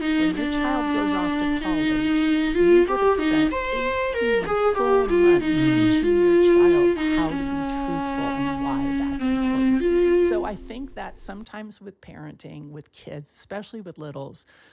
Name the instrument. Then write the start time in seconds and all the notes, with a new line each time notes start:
viola
0.00 D#4
0.36 D4
1.61 D#4
2.54 F4
2.87 G4
3.18 D#4
3.51 C5
4.13 A#4
4.46 G#4
4.75 G4
5.10 F4
5.40 D#4
6.03 F4
6.96 D#4
7.30 C#4
9.19 C4
9.80 F4